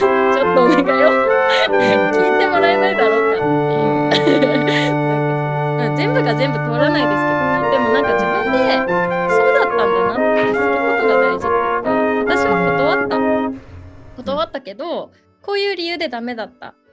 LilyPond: <<
  \new Staff \with { instrumentName = "trumpet" } { \time 4/4 \tempo 4 = 142 c''4. d''8 e''4 fis''4 | g''4 fis''4 e''2 | fis''1~ | fis''1 |
a''2 ais''4 g''4~ | g''4 a''8 g''8 f''4 cis''4 | dis''4 f''2 cis''4 | dis''4 f''2 dis''4 | }
  \new Staff \with { instrumentName = "horn" } { \time 4/4 g'4 a'8 b'8 c''2 | b'4 fis'4 b'4 a'4~ | a'1~ | a'1 |
d''1 | c''2. ais'4 | gis'4. ais'8 c''4 ais'4 | gis'1 | }
  \new Staff \with { instrumentName = "trombone" } { \time 4/4 e'4 f'4 g'4 a'4 | d'2. cis'4 | d'1~ | d'1~ |
d'8 f'2.~ f'8 | e'4 f'2. | dis'4 cis'4 c'4 f'4 | dis'4 cis'2 dis'4 | }
  \new Staff \with { instrumentName = "tuba" } { \time 4/4 c'4 f4 c'4 a4 | g4 a4 g4 a4 | d1~ | d1 |
d'4. c'8 ais8 a8 ais4 | c'4 f4 a4 ais4 | c'4 cis'4 a4 ais4 | c'4 cis'2 c'4 | }
>>